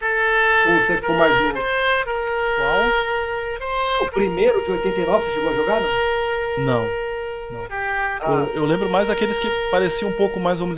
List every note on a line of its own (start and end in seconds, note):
0.01 1.02 A4
1.02 1.53 A#4
1.54 2.06 C5
2.06 3.59 A#4
3.60 4.11 C5
4.12 7.69 A#4
7.69 8.21 G4
8.21 10.76 A#4